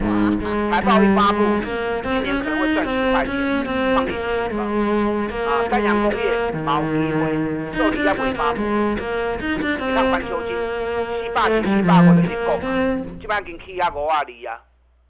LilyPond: \new Staff \with { instrumentName = "cello" } { \time 4/4 \tempo 4 = 147 gis,4 gis4 g4 gis4 | ais4 c'8 cis'8 dis'4 c'4 | cis'4 c'4 ais4 gis4~ | gis4 ais4 gis4 ais4 |
dis2. dis'8 d'8 | c'8 ais8 gis4 ais4 dis'8 d'8 | c'4 ais2. | a8 g8 f4 ais4 c'4 | }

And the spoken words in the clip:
哇！财报一发布，嗯，今年可能会赚十块钱，嗯，创历史新高。啊，三洋工业冇机会，受理也未发布诶。你看环球金，四百是四百五，都一直讲啊，今摆已经起啊五啊二啊，